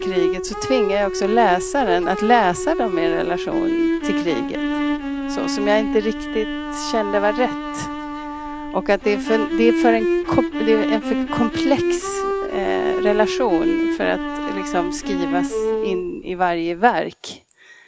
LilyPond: \new Staff \with { instrumentName = "viola" } { \time 4/4 \tempo 4 = 120 fis'4 gis'4 fis'4. gis'16 a'16 | gis'4 fis'2 e'4 | d'8 cis'8 d'4 cis'2 | d'1~ |
d'2 c'8 d'8 e'4 | f'8 e'8 d'4 c'8 d'8 e'8 f'8 | g'4 fis'2 e'4 | d'2 cis'4 a4 | }